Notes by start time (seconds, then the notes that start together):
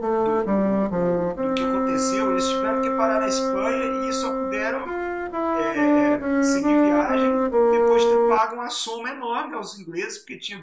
0.00 A3
0.45 G3
0.90 F3
1.35 C4
4.85 F4
5.31 E4
5.75 D4
6.19 C#4
6.61 D4
7.06 C4
7.51 A#3